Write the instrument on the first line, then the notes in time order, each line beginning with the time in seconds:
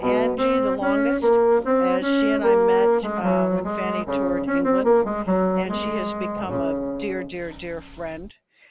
bassoon
0.00 B2
0.36 C4
0.80 C#4
1.21 A#3
1.65 C4
2.00 C#4
2.42 A#3
3.01 G#3
3.22 F#3
3.63 G#3
4.06 C#3
4.46 C#4
4.63 C4
4.84 A#3
5.04 G#3
5.26 F#3
5.68 G#3
6.47 C#3